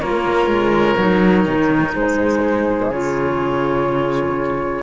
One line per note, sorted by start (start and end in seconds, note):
0.00 0.46 A#3
0.00 0.98 F4
0.00 1.94 A#4
0.00 1.94 C#5
0.46 0.95 G#3
0.97 1.45 F#3
0.97 2.91 D#4
1.45 1.93 D#3
1.94 2.90 G#3
1.94 4.82 G#4
1.94 2.91 C5
2.90 4.82 C#3
2.90 4.82 F4
2.90 4.82 C#5